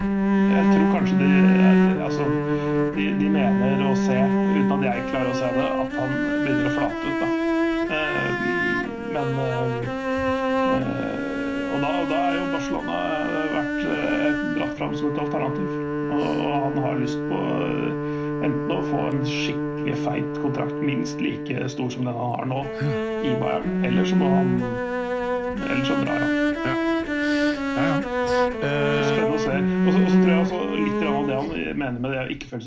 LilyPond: \new Staff \with { instrumentName = "cello" } { \time 4/4 \tempo 4 = 61 g4 fis4 d4 g4~ | g4 c'4 d'4 e'4 | f'4 ais4 c'4 cis'4~ | cis'4 d'2 d4~ |
d1~ | d2. a4 | fis4 b4 cis'8 d'8 e'8 d'8 | cis'8 b8 a4 fis4 gis4 | }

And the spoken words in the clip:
Jeg tror kanskje de altså, de, de, mener å se, uten at jeg klarer å se det, at han begynner å flate ut. da. Uh, men uh, og, da, og da er jo Barcelona vært uh, dratt fram som et alternativ. Og, han har lyst på enten å få en skikkelig feit kontrakt, minst like stor som den han har nå, i Bayern, eller så må han Eller så drar han. Ja, ja. ja. Spennende å se. Og så, tror jeg også litt av det han mener med det å ikke føle